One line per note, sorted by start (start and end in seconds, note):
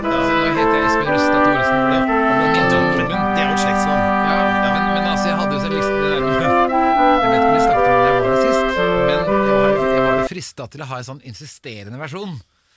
0.00 0.52 G#3
0.00 1.03 E4
0.00 0.54 B4
0.00 0.54 E5
0.54 1.04 A3
0.54 1.04 A4
0.54 1.05 C5
1.04 1.55 B3
1.04 1.57 D4
1.04 2.07 G4
1.04 1.54 D5
1.54 2.06 C4
1.54 3.08 C4
1.54 2.57 E5
2.07 2.58 A3
2.07 3.09 A4
2.58 3.10 F3
2.58 6.17 D5
3.08 6.15 G3
3.08 5.65 B3
3.08 5.66 G4
5.68 6.44 G4
5.68 6.17 B4
6.15 6.92 C4
6.15 6.42 C5
6.15 6.42 E5
6.42 6.70 F4
6.42 6.67 D5
6.42 6.68 F5
6.67 6.94 E4
6.67 7.70 E5
6.67 7.17 G5
6.94 7.21 B3
6.94 7.20 D4
7.17 7.72 A3
7.17 7.71 C4
7.17 8.19 F5
7.71 8.24 B3
7.71 8.74 G4
7.71 8.22 D5
8.20 8.75 C4
8.20 9.25 C5
8.20 8.71 E5
8.74 9.26 F3
8.74 9.26 A4
8.74 9.77 D5
9.26 9.77 G3
9.26 10.27 G4
9.26 9.74 B4
9.74 10.27 C4
9.74 10.25 C5
9.74 10.27 E5